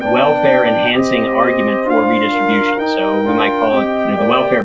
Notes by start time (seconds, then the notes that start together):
0.00 B3 D4 D5 G5
0.93 C4 G4 C5 D#5
1.84 D4 F4 F5
2.32 A#4
2.77 D#4 G5
3.24 D4 F4
3.70 C4 G4 D#5
4.15 A#3 D5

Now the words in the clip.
welfare enhancing argument for redistribution. So we might call it, you know, the welfare